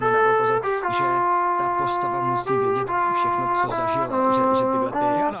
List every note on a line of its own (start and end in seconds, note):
0.00 0.61 A4
0.63 0.83 G4
0.83 2.46 F4
2.46 2.86 G4
2.87 3.69 F4
3.70 4.09 E4
4.09 4.91 C4
4.93 5.33 D4